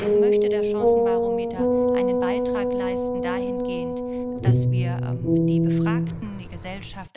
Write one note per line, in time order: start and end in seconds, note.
0.00 0.79 G#3
0.79 1.57 A#3
1.57 4.41 B3
4.45 5.24 B2
5.24 6.05 E3